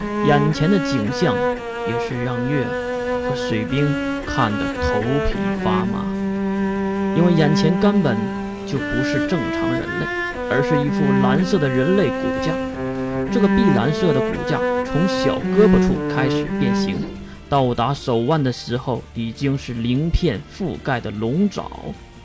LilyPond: \new Staff \with { instrumentName = "cello" } { \time 4/4 \tempo 4 = 113 gis4 cis'4 b4 ais4 | b2. cis'4 | d'8 cis'8 b8 a8 g8 fis8 g4~ | g1~ |
g8 d'4 e'4 f'4 b8~ | b8 g4 c'2~ c'8 | c4 g4 a4 b4 | c'4 fis4 d4 g4 | }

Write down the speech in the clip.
眼前的景象也是让月和水兵看得头皮发麻，因为眼前根本就不是正常人类，而是一副蓝色的人类骨架。这个碧蓝色的骨架从小胳膊处开始变形。到达手腕的时候，已经是鳞片覆盖的龙爪，